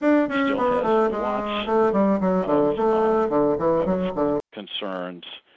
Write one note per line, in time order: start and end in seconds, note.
0.01 0.28 D4
0.28 0.56 C#4
0.57 0.82 B3
0.82 1.09 A3
1.11 1.65 G#3
1.65 1.92 A3
1.92 2.19 G3
2.20 2.45 F#3
2.45 2.73 D3
2.76 3.29 A3
3.29 3.56 D3
3.58 3.85 E3
3.85 4.12 F#3
4.15 4.40 D3